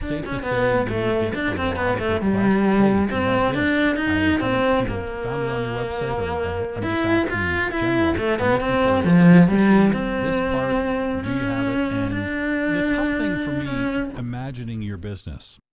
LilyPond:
\new Staff \with { instrumentName = "cello" } { \time 4/4 \tempo 4 = 136 d'8 cis'8 b4 a4 d'8 c'8 | b8 a8 g2 c'4 | d'4 dis'4 c'4 ais4~ | ais2.~ ais8 e'8~ |
e'8 f'4 e'4 a8 b8 c'8~ | c'8 f4 g4 c'4.~ | c'4. cis'2 d'8~ | d'2. cis'4 | }